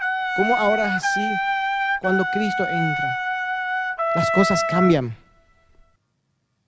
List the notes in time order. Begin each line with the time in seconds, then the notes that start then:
0.00 F#5
1.01 G5
2.03 F#5
3.97 E5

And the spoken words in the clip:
¿Cómo ahora es así? Cuando Cristo entra, las cosas cambian.